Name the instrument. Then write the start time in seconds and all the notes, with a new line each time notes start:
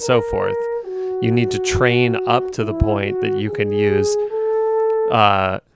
horn
0.00 A#4
0.83 F#4
2.57 E4
3.00 F#4
3.45 G#4
4.29 A4